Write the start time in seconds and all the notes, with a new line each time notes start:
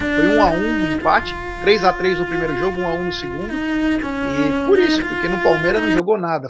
0.00 D4
0.49 D#4
1.00 F4
3.49 D#4
4.02 C#4
4.75 D#4
5.01 F4
5.74 D#4